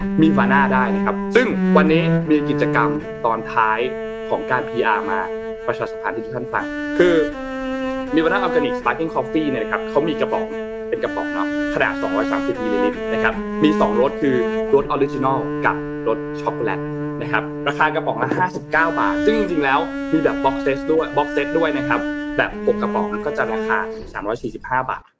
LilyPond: \new Staff \with { instrumentName = "cello" } { \time 4/4 \tempo 4 = 80 g2 fis8 e8 d4 | a1~ | a8. d'4 c'4 b4 a16~ | a2~ a8. d'4 cis'16~ |
cis'8. b8 a8 gis4 a4 d16~ | d1~ | d4 d'4 cis'2 | d'2 gis4 a4 | }